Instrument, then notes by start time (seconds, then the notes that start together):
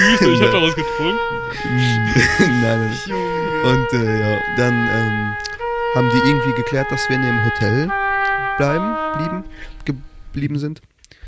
oboe
0.00 B4
0.76 A#4
1.55 G#4
3.09 A#4
4.05 G#4
5.59 A#4
6.76 G#4
7.87 G4
8.65 D#4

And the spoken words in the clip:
Ich hab daraus getrunken. nein, nein. Junge. Und äh, ja, dann ähm, haben die irgendwie geklärt, dass wir in dem Hotel bleiben, blieben, geblieben sind.